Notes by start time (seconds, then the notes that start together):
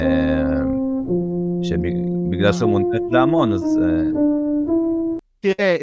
0.00 C4
1.07 F3
2.61 F4
3.10 E4
3.61 D#4
4.14 D4
4.67 E4